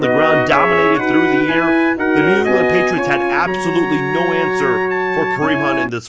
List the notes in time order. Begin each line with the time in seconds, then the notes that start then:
0.00 B3 D#4 F#4 D#5
0.49 C#4 G#4 C#5 E5
0.95 D#4 F#4 B4 F#5
1.47 E4 G#5
1.96 D#4 F#4 A#4 F#5
2.20 C#4
2.43 B3 D#5 G#5
2.94 C#4 F4 C#5
3.44 F#3 F#4 A#5
4.90 A5
5.41 C#4 E4 G#5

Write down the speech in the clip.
the ground, dominated through the air. The New England Patriots had absolutely no answer for Kareem Hunt in this